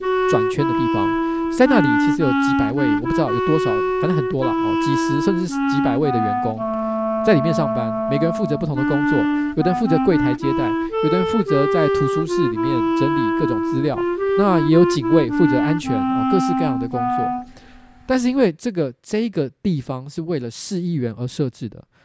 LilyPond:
\new Staff \with { instrumentName = "clarinet" } { \time 4/4 \tempo 4 = 110 fis'4 e'2 d'4 | cis'4 d'8 e'8 fis'2 | e'2 cis'4 b4 | a1 |
d'4. b8 c'8 d'8 e'4 | a'4 g'4. f'8 e'4~ | e'4. f'8 g'8 e'8 f'8 e'8 | d'4 c'2 b4 | }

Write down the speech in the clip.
转圈的地方，在那里其实有几百位，我不知道有多少，反正很多了哦，几十甚至几百位的员工在里面上班，每个人负责不同的工作，有的人负责柜台接待，有的人负责在图书室里面整理各种资料，那也有警卫负责安全哦，各式各样的工作。但是因为这个这个地方是为了市议员而设置的，